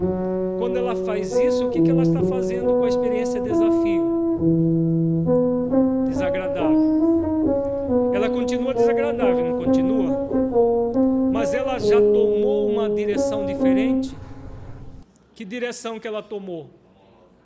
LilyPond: \new Staff \with { instrumentName = "tuba" } { \time 4/4 \tempo 4 = 137 fis2. b4 | e4 fis4 b2 | e'2 e2 | b4 c'4 cis'4 dis'4 |
e'8 dis'8 cis'4 b2 | ais4 b4 c'4 cis'8 c'8 | ais4 c'4 cis'4 gis4~ | gis2 cis'4 c'4 | }